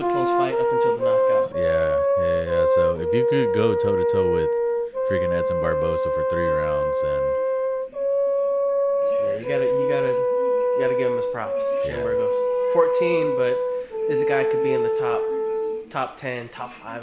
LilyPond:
\new Staff \with { instrumentName = "horn" } { \time 4/4 \tempo 4 = 121 f'4 ais'4 c''4 cis''4~ | cis''4 c''4 ais'2~ | ais'2 c''2~ | c''1 |
cis''2. b'4~ | b'2. cis''4 | b'1 | a'1 | }